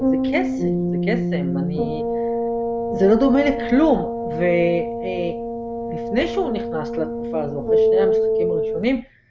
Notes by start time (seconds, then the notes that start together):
0.00 C4
0.58 F3
1.77 A#3
7.65 A3